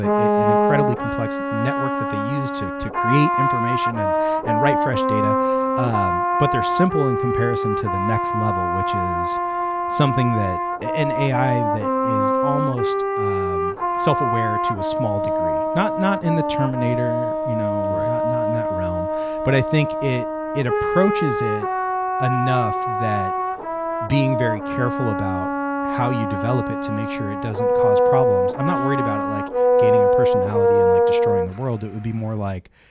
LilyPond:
\new Staff \with { instrumentName = "trombone" } { \time 4/4 \tempo 4 = 61 gis4 cis'2 f'4 | dis'8 d'8 c'4 f'4 g'4 | f'2. dis'8 d'8 | c'4 g'4 f'4 dis'4~ |
dis'8 d'8 dis'2.~ | dis'4 gis'4 fis'2 | e'8 dis'8 cis'2. | b4 cis'4 b4 ais4 | }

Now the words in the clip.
a, an incredibly complex network that they use to, to create information and and write fresh data um, but they're simple in comparison to the next level which is something that an ai that is almost um, self-aware to a small degree not not in the terminator you know Right. not not in that realm but i think it it approaches it enough that being very careful about how you develop it to make sure it doesn't cause problems. I'm not worried about it like gaining a personality and like destroying the world. It would be more like